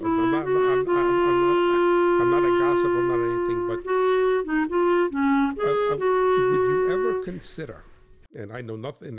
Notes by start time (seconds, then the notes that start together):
0.00 E4
0.42 F#4
0.84 F4
3.84 F#4
4.44 D#4
4.68 F4
5.09 C#4
5.56 G#4
5.97 F#4